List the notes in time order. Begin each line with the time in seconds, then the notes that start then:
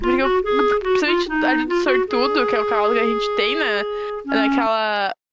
0.01 F4
0.21 F#4
0.42 G#4
0.81 F#4
1.04 F4
1.26 D#4
1.67 F4
1.84 F#4
2.07 G#4
4.24 C#4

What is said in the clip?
Porque principalmente ali do sortudo, que é o cavalo que a gente tem na, naquela,